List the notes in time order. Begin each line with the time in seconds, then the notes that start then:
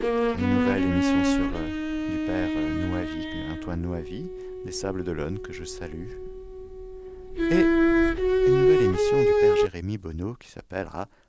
0.01 A#3
0.38 B3
0.76 C#4
1.53 D#4
3.78 F#4
7.38 E4
8.17 F#4
8.93 G#4